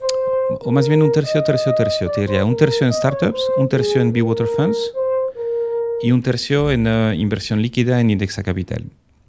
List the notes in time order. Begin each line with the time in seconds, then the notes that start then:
0.00 C5
0.62 A#4
1.23 D#5
2.05 D5
2.26 C5
2.48 A#4
2.88 D#5
3.09 C#5
3.30 C5
3.71 G#4
4.13 A#4
4.94 C5
5.35 A#4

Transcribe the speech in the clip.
o más bien un tercio, tercio, tercio, te diría. Un tercio en startups, un tercio en B-Water Funds y un tercio en uh, inversión líquida en Indexa Capital.